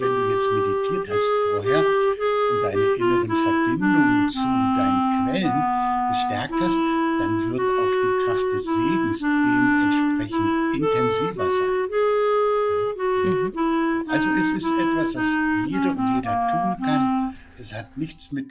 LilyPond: \new Staff \with { instrumentName = "clarinet" } { \time 4/4 \tempo 4 = 111 g'2 gis'4 g'4 | gis'4 g'8 f'8 e'4 d'4 | c'2 b2 | e'2 fis'2 |
e'4 d'2 e'4 | a'4 fis'4 gis'2 | fis'4 e'4 dis'4 e'4 | dis'4 cis'8 c'8 ais4 c'4 | }